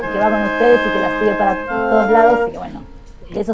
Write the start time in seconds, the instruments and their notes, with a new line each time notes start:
0.00 bassoon G#3, horn D#4, oboe C5, clarinet G#5
1.66 bassoon A3, horn C4, clarinet F5
2.05 bassoon A#3, horn D4, oboe A#4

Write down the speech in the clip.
que va con ustedes y que la sigue para todos lados y que bueno, de eso